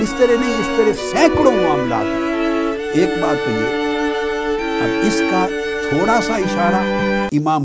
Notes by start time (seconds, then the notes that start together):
0.00 C#4 C#5 F#5
0.06 A#3
0.95 B3 F#4 B4 D5
1.84 C#4 E4 E5
2.31 A4
2.75 D4 F#5
4.57 C#4 E4 G5
5.47 D4 F#5
6.39 G3 B4 G5